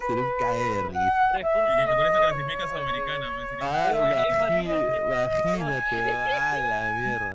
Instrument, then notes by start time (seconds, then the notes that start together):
flute
0.00 B4
0.92 F#5
1.42 E5
1.86 D#5
2.30 C#5
3.71 F#5
3.92 E5
4.64 D#5
5.59 G#5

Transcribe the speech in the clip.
Sería un cae de risa. Tres puntos. Y que por eso clasifica a Sudamericana. pues, Ah, imagi- imagínate, a la mierda.